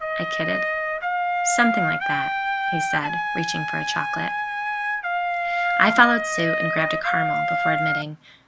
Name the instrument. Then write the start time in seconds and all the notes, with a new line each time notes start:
trumpet
0.00 D#5
1.01 F5
2.00 G5
3.03 G#5
5.03 F5
6.01 D#5
7.03 F5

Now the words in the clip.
I kidded. Something like that, he said, reaching for a chocolate. I followed suit and grabbed a caramel before admitting,